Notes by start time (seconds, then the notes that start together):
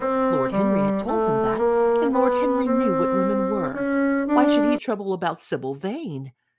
0.00 C4
0.51 G3
1.07 A3
1.57 A#3
2.12 B3
2.65 C4
3.74 C#4
4.27 D4